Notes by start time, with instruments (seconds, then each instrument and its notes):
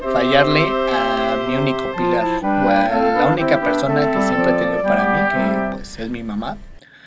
0.00 bassoon C4, clarinet G4, oboe C5, flute E5
1.44 bassoon C3
1.92 bassoon F3, clarinet F4, flute A5
2.18 clarinet E4
2.41 bassoon G3, clarinet D4, oboe B4, flute G5
2.87 bassoon A3, clarinet C4, oboe A4, flute F5
3.13 bassoon B3, clarinet D4
3.36 bassoon C4, clarinet E4, oboe G4, flute E5
3.59 bassoon B3, clarinet D4
3.83 bassoon A3, clarinet C4, oboe A4
4.13 bassoon G3
4.33 bassoon F3, flute D5
4.82 bassoon G3, clarinet B3, oboe G4
5.28 bassoon C3, clarinet G3, flute E5